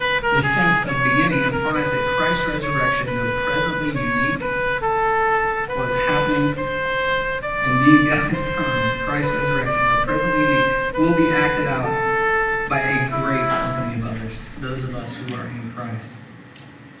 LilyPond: \new Staff \with { instrumentName = "oboe" } { \time 4/4 \tempo 4 = 137 b'8 ais'8 gis'4 cis''4 b'8 ais'8 | b'2 cis''4 b'4~ | b'4 cis''4 b'4 a'4~ | a'4 b'2 c''4~ |
c''4 d''2 c''4~ | c''4 b'4 d''4 c''4~ | c''4 b'2 a'4~ | a'4 gis'4 e'2 | }